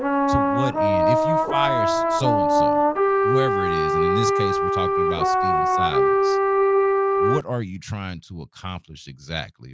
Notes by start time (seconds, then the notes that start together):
0.00 C#4
0.74 D#4
1.49 E4
2.22 D4
2.95 G4
5.19 F#4
5.92 G4